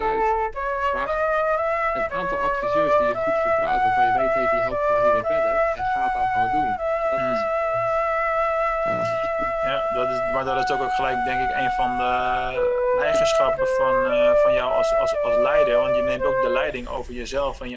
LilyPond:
\new Staff \with { instrumentName = "flute" } { \time 4/4 \tempo 4 = 115 a'4 cis''4 dis''4 e''4 | cis''4 d''4 e''4 fis''4 | e''4 d''4 e''4 fis''4~ | fis''4 e''2.~ |
e''1 | fis''1 | b'4 e''4 c''4 d''4 | e''4 d''2 c''4 | }